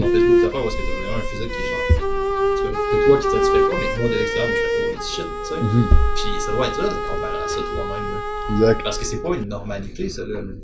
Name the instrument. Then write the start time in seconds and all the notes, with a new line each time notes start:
viola
0.02 F4
0.51 C5
1.49 B4
1.99 G4
2.73 G#4
3.22 G4
3.71 C5
3.96 A#4
4.96 G#4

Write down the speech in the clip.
ton Facebook, tes affaires, ou est-ce que t'as vraiment un physique qui est genre. que toi qui satisfait pas, mais moi de l'extérieur, je fais holy shit, tu sais. Mhm. Puis ça doit être dur de comparer à ça toi-même, là. Exact Parce que c'est pas une normalité, ça, là.